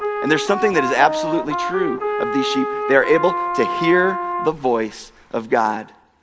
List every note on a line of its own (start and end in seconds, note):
0.00 0.47 G#4
0.47 0.72 F#4
0.74 0.96 F4
0.96 1.46 D#4
1.49 1.73 F4
1.73 1.98 G4
2.00 3.01 G#4
3.02 4.53 F4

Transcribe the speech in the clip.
And there's something that is absolutely true of these sheep. They are able to hear the voice of God.